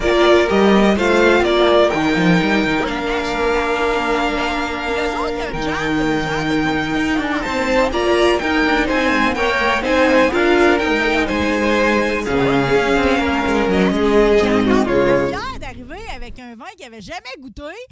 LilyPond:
<<
  \new Staff \with { instrumentName = "violin" } { \time 4/4 \tempo 4 = 125 d''4 dis''4 f''4 d''4 | g''2 f''2~ | f''2.~ f''8 g''8~ | g''2.~ g''8 a''8~ |
a''8 ais''4 g''4 gis''4 g''8~ | g''8 gis''4 f''4 g''4 gis''8~ | gis''4. f''2~ f''8~ | f''8 dis''2~ dis''8 cis''4 | }
  \new Staff \with { instrumentName = "violin" } { \time 4/4 ais'2 c''4 ais'4~ | ais'1~ | ais'1~ | ais'2.~ ais'8 c''8~ |
c''8 d''4 ais'4 c''4 cis''8~ | cis''8 c''4 ais'2 c''8~ | c''4. gis'2 ais'8~ | ais'4 gis'4. fis'8 f'4 | }
  \new Staff \with { instrumentName = "viola" } { \time 4/4 f'4 g'4 f'2 | dis'2 d'2~ | d'2.~ d'8 dis'8~ | dis'1~ |
dis'8 f'4 dis'2 ais'8~ | ais'8 dis'4 f'4 dis'4.~ | dis'4. cis'2~ cis'8~ | cis'2 c'4 gis4 | }
  \new Staff \with { instrumentName = "cello" } { \time 4/4 ais4 g4 a4 ais4 | dis8 f8 g8 dis8 ais2~ | ais2.~ ais8 dis8~ | dis2~ dis8 dis'8 d'8 c'8~ |
c'8 ais4 dis'8 d'8 c'4 ais8~ | ais8 c'4 d'4 dis'4 gis8~ | gis4. cis4 cis'8 c'8 ais8 | gis8 fis8 gis4 gis,4 cis4 | }
>>